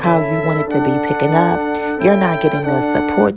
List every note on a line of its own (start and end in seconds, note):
0.00 0.66 C#4
0.00 0.67 E4
0.00 3.26 A4
0.00 0.68 E5
0.66 1.96 D4
0.66 1.98 D4
0.66 2.00 F#5
1.97 2.63 C#4
1.97 2.63 E4
1.97 2.63 G5
2.63 3.28 D4
2.63 3.28 F#5